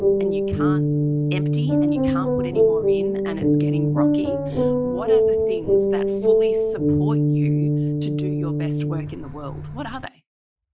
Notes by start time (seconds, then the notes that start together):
0.00 G3
0.55 D3
1.68 D4
1.95 C4
2.23 B3
2.54 A3
2.82 G3
3.40 D3
3.95 D4
4.24 C#4
4.55 B3
5.05 A3
5.67 G3
6.21 A3
6.77 D3